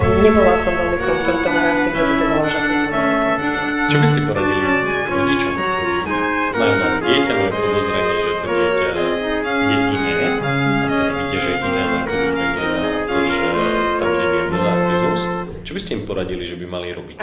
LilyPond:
<<
  \new Staff \with { instrumentName = "violin" } { \time 4/4 \tempo 4 = 124 e''2 fis''2 | e''4 fis''4 e''4 fis''4~ | fis''4 a''4 gis''4. ais''8~ | ais''8 gis''4 fis''4 f''4 dis''8~ |
dis''4. cis''4 dis''4 f''8~ | f''8 fis''4 f''4 dis''8 f''4~ | f''4 fis''8 f''8 dis''4 f''4 | dis''4 cis''4 c''2 | }
  \new Staff \with { instrumentName = "trumpet" } { \time 4/4 cis''2. b'4~ | b'8 a'2.~ a'8~ | a'4 d''4. cis''4.~ | cis''8 c''4 ais'4 gis'8 ais'8 c''8~ |
c''4. ais'4 gis'4.~ | gis'1 | c''4 ais'4. gis'4 ais'8 | c''4 ais'4 a'2 | }
  \new Staff \with { instrumentName = "clarinet" } { \time 4/4 a'2 fis'8 e'8 d'4 | e'4 d'4 a4 d'4~ | d'4 fis'4. f'4 fis'8 | f'8 dis'4 cis'8 dis'8 f'8 g'8 gis'8~ |
gis'4. f'8 fis'8 f'8 dis'8 cis'8~ | cis'4 c'8 cis'2~ cis'8 | c'4 cis'4 dis'4 f'4~ | f'1 | }
  \new Staff \with { instrumentName = "double bass" } { \time 4/4 a2 ais4 b4 | cis'4 d'4 cis'4 d'4 | d4 d'8 cis'8 gis8 cis'4 fis8~ | fis8 gis4 ais8 c'8 cis'4 gis8~ |
gis4. ais4 c'4 cis'8~ | cis'8 gis4 cis4 cis'4 c'8 | ais8 a8 ais4 c'4 cis'4 | a4 ais4 f2 | }
>>